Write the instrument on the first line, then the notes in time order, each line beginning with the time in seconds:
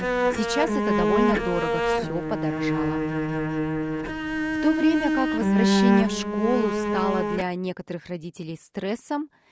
cello
0.00 B3
0.34 A#3
0.67 G#3
1.37 A#3
2.02 D#3
4.06 D#4
5.41 G3
6.04 G#3